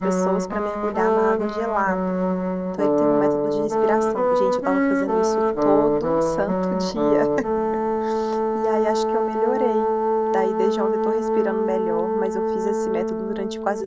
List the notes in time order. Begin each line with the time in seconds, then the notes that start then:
0.00 F#3
0.49 G#3
0.93 A3
1.38 G#3
1.85 F#3
2.77 D3
3.69 A3
4.14 B3
4.61 C#4
5.06 A3
5.55 D3
6.02 E3
6.46 F#3
6.94 D3
7.42 A3